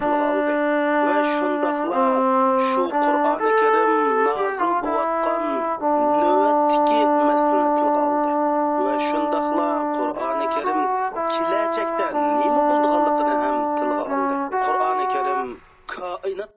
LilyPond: \new Staff \with { instrumentName = "trombone" } { \time 4/4 \tempo 4 = 124 d'1 | c'2 d'4 a'4~ | a'4 g'8 f'8 e'2 | d'1~ |
d'1~ | d'4 e'4 fis'4 e'4~ | e'4 d'2.~ | d'4 cis'4 fis'2 | }